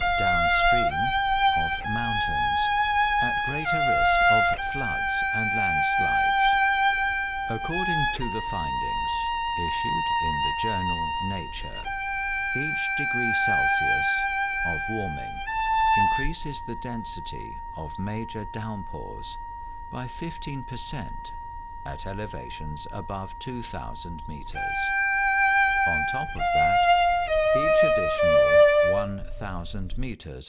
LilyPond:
\new Staff \with { instrumentName = "violin" } { \time 4/4 \tempo 4 = 66 f''4 g''4 gis''2 | f''4 g''2.~ | g''8 gis''8 ais''2.~ | ais''4 g''2.~ |
g''4 a''4 ais''2~ | ais''1~ | ais''2. g''4~ | g''4 f''4 dis''4 d''4 | }